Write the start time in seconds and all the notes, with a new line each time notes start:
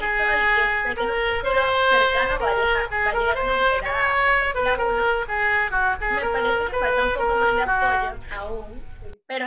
0.00 G#4
0.96 A#4
1.44 C5
2.39 A#4
2.91 G#4
3.13 A#4
3.34 C5
3.84 C#5
4.54 B4
4.77 A#4
5.28 G#4
5.71 F#4
6.01 G#4
6.21 A#4
6.72 B4
7.18 A#4
7.66 F#4